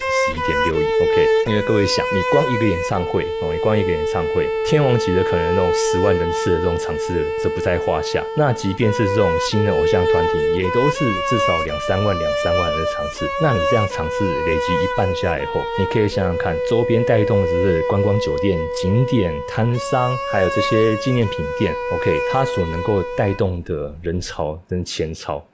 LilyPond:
\new Staff \with { instrumentName = "violin" } { \time 4/4 \tempo 4 = 82 c''8 b'8 a'4 b'2 | a'1~ | a'1 | b'4 a'4. b'8 cis''4 |
d''2 cis''4 b'4~ | b'4 ais'4 b'2~ | b'2. cis''4~ | cis''4 b'2. | }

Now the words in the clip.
十一点六亿，OK。因为各位想，你光一个演唱会哦，你光一个演唱会，天王级的可能那种十万人次的这种场次，这不在话下。那即便是这种新的偶像团体，也都是至少两三万、两三万人的场次。那你这样场次累积一半下来以后，你可以想想看，周边带动的只是观光酒店、景点、摊商，还有这些纪念品店，OK，它所能够带动的人潮跟钱潮。